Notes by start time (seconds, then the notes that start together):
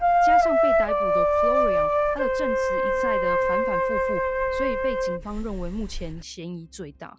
0.00 F5
0.42 E5
0.87 D5
2.17 C5